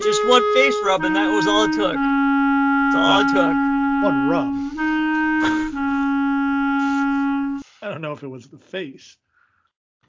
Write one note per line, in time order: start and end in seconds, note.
0.00 0.95 G#4
0.97 1.90 D#4
1.90 4.74 C#4
4.74 5.69 D#4
5.71 7.62 C#4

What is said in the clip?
Just one face rub, and that was all it took. That's all it took. One rub. I don't know if it was the face